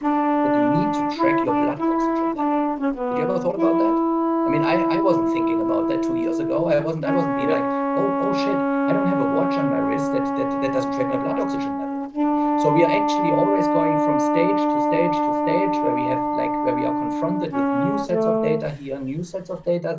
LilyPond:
\new Staff \with { instrumentName = "saxophone" } { \time 4/4 \tempo 4 = 103 d'2 e'8 d'8 e'4 | d'8. cis'16 b4 e'2~ | e'1 | cis'1~ |
cis'1~ | cis'8. d'2.~ d'16~ | d'1~ | d'2 cis'4 a4 | }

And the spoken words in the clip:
that you need to track your blood oxygen level? Did you ever thought about that? I mean, I, I wasn't thinking about that two years ago. I wasn't I wasn't being yeah. like, oh, oh shit, I don't have a watch on my wrist that, that, that doesn't track my blood oxygen level. So we are actually always going from stage to stage to stage where we have like where we are confronted with new sets of data here, new sets of data